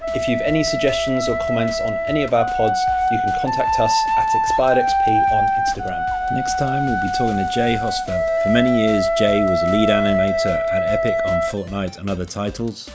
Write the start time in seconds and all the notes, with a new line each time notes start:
0.00 E5
2.33 F#5
3.45 A5
4.60 G5
5.76 F#5
8.06 E5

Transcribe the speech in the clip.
If you've any suggestions or comments on any of our pods, you can contact us at expiredxp on Instagram. Next time, we'll be talking to Jay Hosfeld. For many years, Jay was a lead animator at Epic on Fortnite and other titles.